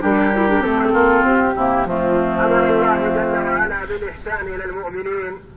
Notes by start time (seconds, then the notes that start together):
0.00 G3 D4 G4 A#4
0.32 E4
0.48 D4
0.60 A3 C4 A4
0.92 A#3 F4
1.23 C4 G4
1.55 C3 A#3 E4
1.85 F3 A3 C4 F4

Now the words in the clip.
به أن يوصل. أمر الله جل وعلا بالإحسان إلى المؤمنين